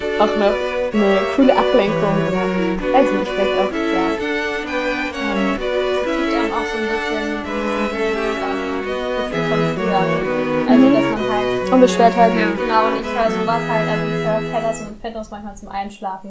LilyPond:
<<
  \new Staff \with { instrumentName = "violin" } { \time 4/4 \tempo 4 = 129 d''2 e''4 d''4 | cis''2 b'4 d''4 | e''4 fis''4 g''4 fis''8 e''8 | d''4 e''4 fis''2 |
e''2. dis''4 | e''4 cis''4 b'4 cis''4 | dis''4 cis''2 b'4 | e''1 | }
  \new Staff \with { instrumentName = "violin" } { \time 4/4 a'4 b'4 cis''4 b'4~ | b'4 ais'4 fis'4 b'4 | a'2 b'4 cis''4 | b'4. a'2~ a'8 |
b'4 a'8 g'8 fis'2 | gis'4 fis'2 gis'8 ais'8 | b'4. gis'8 ais'4 fis'4 | b'8 a'8 gis'2. | }
  \new Staff \with { instrumentName = "viola" } { \time 4/4 fis'2 g'4 fis'4 | g'4 fis'8 e'8 d'4 fis'4 | e'4 d'2 cis'4 | fis'4 e'4 d'2~ |
d'4 cis'2 b4~ | b4 ais4 b4 e'4 | fis'2~ fis'8 e'8 dis'8 cis'8 | b1 | }
  \new Staff \with { instrumentName = "cello" } { \time 4/4 d'4 b4 ais4 b4 | e4 fis4 b2 | cis'4 d'4 b4 ais4 | b4 cis'4 d'2 |
gis4 a4 ais4 b4 | e4 fis8 e8 dis4 cis4 | b,4 fis2 b8 a8 | gis8 fis8 e2. | }
>>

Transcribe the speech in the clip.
auch noch eine coole Ablenkung oder weiß ich nicht, vielleicht auch, ja, ähm, es gibt einem auch so ein bisschen, so ein bisschen dieses ähm, Gefühl von früher, finde ich. Also, mhm. dass man halt. Unbeschwertheit. Ich, ja. Genau, und ich höre sowas halt, also ich höre Patterson und Findus manchmal zum Einschlafen